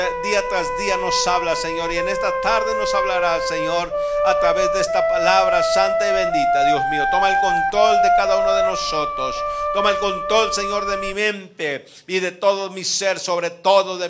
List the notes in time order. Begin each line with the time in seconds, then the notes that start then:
0.00 B4
1.94 C5
3.89 D5
4.86 E5
6.29 F5
6.75 G5
7.74 F5
8.23 E5
8.71 D5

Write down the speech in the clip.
día tras día nos habla, Señor. Y en esta tarde nos hablará, Señor, a través de esta palabra santa y bendita, Dios mío. Toma el control de cada uno de nosotros. Toma el control, Señor, de mi mente y de todo mi ser, sobre todo de